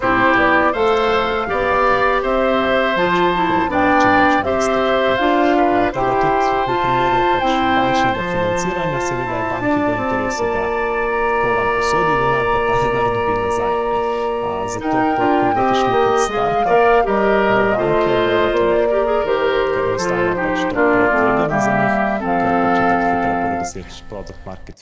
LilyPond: <<
  \new Staff \with { instrumentName = "flute" } { \time 4/4 \tempo 4 = 81 c''8 d''8 f''2 e''4 | a''4 g''4 e''4 f''4 | g''4 a''4 g''4 a''4~ | a''2. ais''4~ |
ais''1 | g''2 f''4 dis''4~ | dis''4 d''4 c''2 | d''4 e''4 f''2 | }
  \new Staff \with { instrumentName = "oboe" } { \time 4/4 g'4 c''4 d''4 c''4~ | c''4 d''4 c''4. b'8 | c''1~ | c''4 d''2.~ |
d''1 | ais'4 dis''4. d''8 ais'4 | c''4. ais'4. a'8 g'8 | f'4 g'4 a'2 | }
  \new Staff \with { instrumentName = "clarinet" } { \time 4/4 e'4 a'4 g'2 | f'8 e'8 d'4 g'4 f'4 | g'4 f'4 e'4 f'4~ | f'1~ |
f'1 | dis'8 f'8 g'4 gis'8 ais'8 g'4 | f'4. g'16 gis'16 g'4 f'8 dis'8 | d'8 c'8 ais4 c'2 | }
  \new Staff \with { instrumentName = "bassoon" } { \time 4/4 c'8 b8 a4 b4 c'4 | f4 b4 c'4 d'4 | e'4 f'4 c'4 f4 | f'8 e'8 d'8 c'8 ais2~ |
ais1 | dis'8 d'8 c'8 ais8 gis8 ais8 g4 | a4 ais4 dis4 f4 | ais8 a8 g4 f2 | }
>>